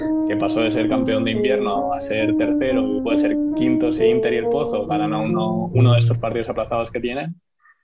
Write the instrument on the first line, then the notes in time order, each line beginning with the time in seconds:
tuba
0.00 D#4
0.90 C4
1.33 G#3
1.74 C#4
2.19 D#4
2.40 D4
2.69 C4
3.07 D4
3.51 D#4
3.98 A3
4.42 A#3
4.86 D#3
5.27 F3
5.73 A#2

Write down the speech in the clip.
que pasó de ser campeón de invierno a ser tercero y puede ser quinto si Inter y el Pozo ganan a uno, uno de estos partidos aplazados que tienen.